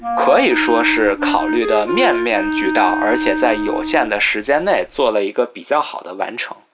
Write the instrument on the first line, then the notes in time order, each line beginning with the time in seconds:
clarinet
0.00 A#3
0.46 D#4
1.16 D4
1.36 D#4
1.60 G#4
1.84 F4
2.30 D#4